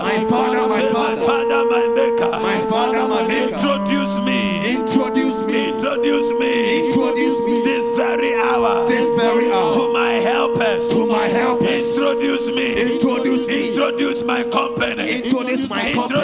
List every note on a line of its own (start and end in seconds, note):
0.00 1.18 A3
1.18 2.34 A#3
2.34 3.51 A3
3.53 4.71 G3
4.72 5.89 A3
5.93 15.29 A#3